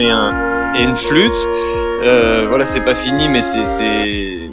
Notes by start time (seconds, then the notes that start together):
0.00 A#2 C#4 F4 A#4
1.00 A#3 F4 A#4 C#5
2.03 C4 D#4 D#5
2.56 G#4
3.05 C#4 F4 F5
3.54 G4 A#4